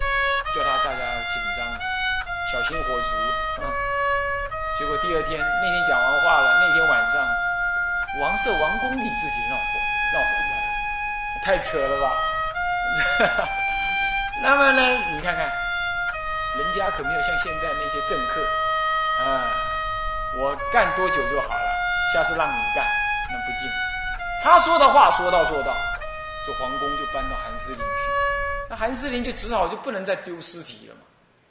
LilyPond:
\new Staff \with { instrumentName = "oboe" } { \time 4/4 \tempo 4 = 67 cis''8 dis''8 f''4 fis''8 f''8 dis''4 | cis''4 dis''4 f''2~ | f''4 g''4 gis''2~ | gis''4 dis''4 f''4 g''4 |
gis''4 f''4 dis''4 f''8 dis''8~ | dis''2. cis''4 | f''4 gis''4 fis''4 f''4 | fis''8 f''8 dis''2 cis''4 | }